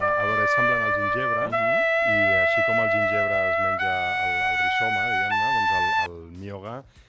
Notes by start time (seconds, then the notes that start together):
0.00 D5
1.51 E5
3.78 F#5
5.30 A5